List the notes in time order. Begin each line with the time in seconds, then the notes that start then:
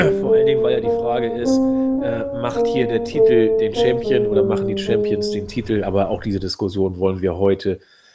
0.00 G3
0.25 A3
0.83 A#3
1.44 C4
1.98 C#4
2.54 A#3
3.14 A3
3.75 A#3
4.03 G#3
4.31 G3
4.85 G#3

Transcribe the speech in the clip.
Vor allen Dingen, weil ja die Frage ist, äh, macht hier der Titel den Champion oder machen die Champions den Titel? Aber auch diese Diskussion wollen wir heute